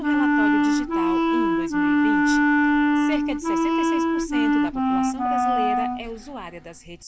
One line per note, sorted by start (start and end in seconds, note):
0.00 0.86 D4
0.87 1.69 E4
1.69 3.40 D4
3.41 4.27 E4
4.27 4.69 D4
4.71 5.14 C4
5.15 6.00 B3